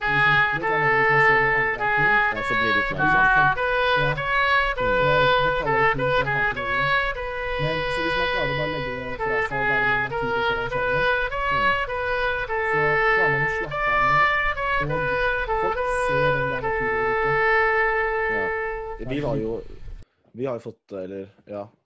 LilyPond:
\new Staff \with { instrumentName = "oboe" } { \time 4/4 \tempo 4 = 101 gis'4 a'2 gis'4 | cis''4 fis'4 b'4 cis''4 | b'4. a'8 b'8 gis'8 cis''4 | b'2.~ b'8 a'8 |
gis'4 ais'4 b'4 cis''4 | b'4 a'2 d''4~ | d''8 cis''8 b'4 a'8 b'4. | a'1 | }